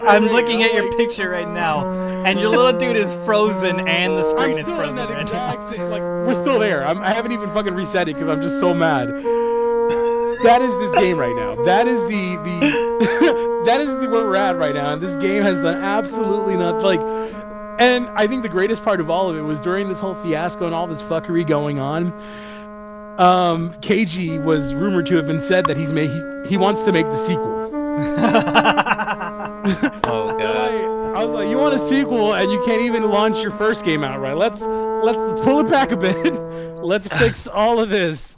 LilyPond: \new Staff \with { instrumentName = "bassoon" } { \time 4/4 \tempo 4 = 52 ais4 gis8 fis8 f4 fis8 dis8 | gis4 f4 gis4 cis'4 | ais4 b4 ais8 gis8 ais4 | c'4 cis'4 a4 gis4~ |
gis1~ | gis4 cis'2 a4 | d'4 gis4 a4 d4 | b8 a8 gis4 a4 e4 | }